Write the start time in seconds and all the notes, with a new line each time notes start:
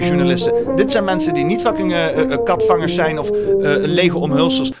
0.00 F3
0.40 A#3
0.66 C4
0.87 C#4
1.08 D#4
1.26 F4
1.69 D#4
1.90 C#4
2.14 C4
2.34 A#3
2.56 A3
2.81 F3
3.01 A#3
3.22 G#3
3.44 G3
3.86 F3
4.28 C4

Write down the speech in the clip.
journalisten. Dit zijn mensen die niet fucking uh, katvangers zijn of lege omhulsels.